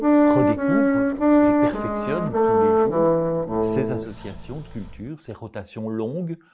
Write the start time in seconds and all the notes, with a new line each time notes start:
0.00 D4
0.56 C#4
1.19 D4
1.72 G#3
2.32 A3
2.88 E3
3.46 A2